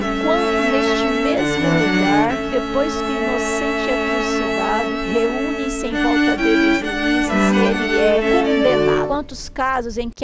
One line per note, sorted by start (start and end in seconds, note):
0.00 1.37 A3
0.00 1.38 C#4
0.00 7.27 A4
0.00 1.36 E5
1.36 1.60 D3
1.36 2.27 D4
1.36 2.27 F#5
1.60 1.83 E3
1.84 2.06 F#3
2.06 2.28 D3
2.27 5.92 A3
2.27 5.91 C#4
2.27 5.93 E5
5.91 6.36 D4
5.91 6.37 F#5
6.36 6.81 C#4
6.36 6.80 E4
6.36 6.83 G5
6.80 8.16 D4
6.80 7.29 D4
6.80 7.29 F#5
7.27 7.74 G3
7.27 7.72 B4
7.27 7.51 E5
7.53 7.64 F#5
7.64 7.70 G5
7.70 8.65 A3
7.70 9.11 A4
7.70 8.16 F#5
8.21 8.67 C#4
8.21 8.44 E5
8.45 9.13 D5
8.65 9.10 D3
8.65 9.12 F#4